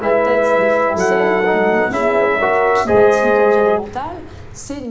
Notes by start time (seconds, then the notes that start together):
0.00 G#3 E4 B4 E5
0.94 F#3 A4 F#5
1.45 D#4
1.90 C#4 E4 G#4 E5
2.38 F#4 A#4
2.86 G#3 G#4 C5 D#5